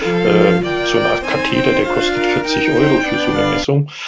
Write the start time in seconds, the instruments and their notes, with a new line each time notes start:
0.00 cello F3, viola F4, violin A4 F5
0.62 cello A#3, violin D5 G5
1.21 cello C4, viola D#4, violin C5 G#5
1.52 violin G5
1.84 cello D4, viola F4, violin F5
2.12 violin A#4
2.43 viola D#4, cello D#4, violin G5
2.75 violin C5
3.02 cello B3, viola D4, violin D5
3.34 violin F5